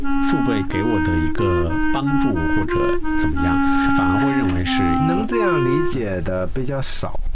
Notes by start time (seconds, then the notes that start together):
0.00 C#4
0.68 D#4
1.35 F4
1.65 D#4
2.02 C#4
2.32 D#4
2.66 F4
2.99 D#4
3.32 C#4
4.61 C4
5.28 F4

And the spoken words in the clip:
父辈给我的一个帮助或者怎么样，反而会认为是能这样理解的比较少。